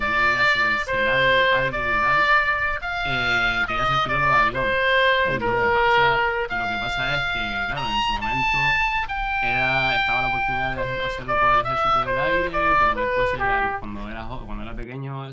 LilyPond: \new Staff \with { instrumentName = "oboe" } { \time 4/4 \tempo 4 = 139 d''2 c''2 | d''2~ d''8 f''4.~ | f''8 dis''4 d''4 c''4.~ | c''8 ais'2~ ais'8 f''4~ |
f''2 ais''4 a''4~ | a''4 g''2.~ | g''4 c''4 d''4 e''4 | c''4 d''4 b'4 g'4 | }